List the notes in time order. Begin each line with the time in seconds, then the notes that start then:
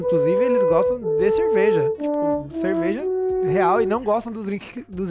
0.00 B4
1.02 A4
1.98 D4
2.50 E4
2.98 F#4